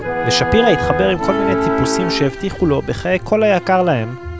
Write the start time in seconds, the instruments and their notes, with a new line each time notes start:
0.00 bassoon E3, clarinet B3, oboe G#4, flute B4
1.13 bassoon A2, clarinet C#4, oboe E4, flute A4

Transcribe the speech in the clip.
ושפירא התחבר עם כל מיני טיפוסים שהבטיחו לו בחיי כל היקר להם